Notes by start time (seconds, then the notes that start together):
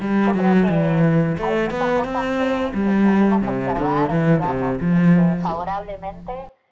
0.00 G3
0.33 F#3
0.68 E3
1.37 A3
1.70 B3
2.04 C4
2.73 G3
3.41 C3
3.78 D3
4.09 E3
4.45 C3
4.80 F3